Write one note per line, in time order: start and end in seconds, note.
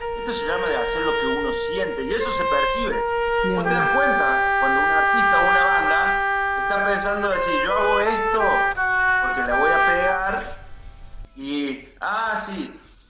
0.00 2.19 A#4
2.19 2.90 C5
2.90 3.64 A#4
3.64 7.29 G4
7.31 7.67 C5
7.68 8.05 B4
8.05 8.38 A4
8.38 8.74 G4
8.75 9.49 F#4
9.50 10.23 G4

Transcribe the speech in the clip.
Esto se llama de hacer lo que uno siente y eso se percibe. Vos te das cuenta cuando un artista o una banda está pensando decir, yo hago esto porque la voy a pegar y, ah, sí,